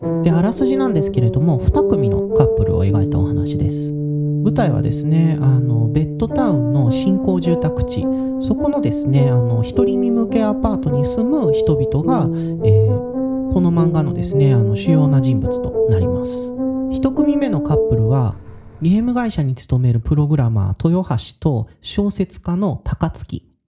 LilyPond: \new Staff \with { instrumentName = "tuba" } { \time 4/4 \tempo 4 = 105 e8 fis8 g4 fis4 g4 | a4 d2.~ | d2. d'4 | c'4 b4 c'4 d'4 |
b4 g4 c'4 b4 | a4 e4 a8 b8 c'4 | f4 g4 c'4 b8 a8 | b4 c'4 d'4 a4 | }